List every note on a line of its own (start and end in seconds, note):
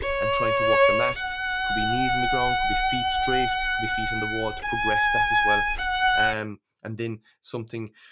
0.02 1.15 C#5
1.15 4.62 F#5
4.62 5.77 G#5
5.77 6.34 F#5